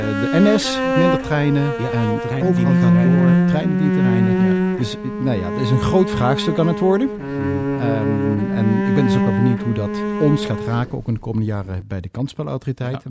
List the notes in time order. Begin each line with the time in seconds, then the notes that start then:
0.00 C#4
0.63 C4
1.20 A#3
2.41 F3
3.58 F#3
4.79 G#3
7.19 C#3
8.37 G3
9.58 G#3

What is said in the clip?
de NS, minder treinen. Ja, en treinen die overal niet gaat rijden. door. Treinen die niet rijden. Ja. Dus eh, nou ja, dat is een groot vraagstuk aan het worden. Mhm. Ehm, en ik ben dus ook wel benieuwd hoe dat ons gaat raken, ook in de komende jaren bij de kansspelautoriteit.